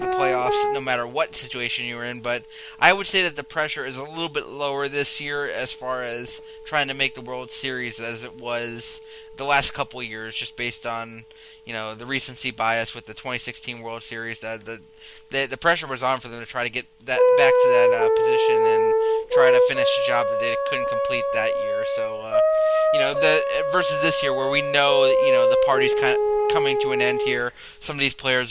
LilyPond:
\new Staff \with { instrumentName = "horn" } { \time 4/4 \tempo 4 = 70 fis'8 gis'8 a'2.~ | a'1~ | a'1~ | a'1~ |
a'1 | b'4 a'4. b'8 cis''4~ | cis''2 dis''4 cis''4~ | cis''4 c''4 gis'2 | }